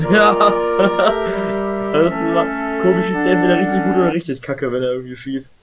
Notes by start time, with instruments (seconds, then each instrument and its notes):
0.00 bassoon A#3, clarinet F4, oboe A#4, flute D5
1.03 bassoon A3, clarinet G4, flute E5
1.30 bassoon G3
2.05 bassoon A3, clarinet C#4, oboe A4
3.11 bassoon D4, clarinet D4, flute F#5
3.63 clarinet C#4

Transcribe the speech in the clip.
Ja. das ist immer, Kobi schießt entweder richtig gut oder richtig kacke, wenn er irgendwie schießt.